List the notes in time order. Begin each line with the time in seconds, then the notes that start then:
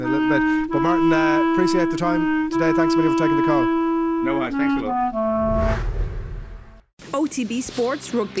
0.00 D#4
0.68 E4
1.99 D#4
2.49 E4
4.48 C#4
4.83 B3
5.11 A3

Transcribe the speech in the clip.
a little bit. But Martin, uh, appreciate the time today. Thanks a million for taking the call. No worries. Thanks a lot. OTB Sports Rugby.